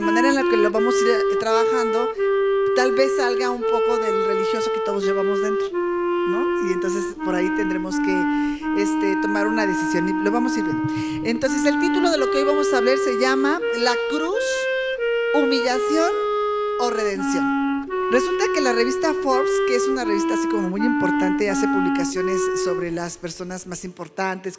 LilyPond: \new Staff \with { instrumentName = "clarinet" } { \time 4/4 \tempo 4 = 84 e'8 f'8 g'4 a'4 g'4~ | g'4 a'2 g'4 | f'2 dis'4 d'4 | dis'1 |
d'4 g'2 ais'4 | c''4 ais'4 gis'2 | cis'4 fis'2 g'4 | e'4 d'4 cis'4 fis'4 | }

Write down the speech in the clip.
manera en la que lo vamos a ir trabajando, tal vez salga un poco del religioso que todos llevamos dentro, ¿no? Y entonces por ahí tendremos que este, tomar una decisión y lo vamos a ir viendo. Entonces el título de lo que hoy vamos a hablar se llama La cruz, humillación o redención. Resulta que la revista Forbes, que es una revista así como muy importante, hace publicaciones sobre las personas más importantes,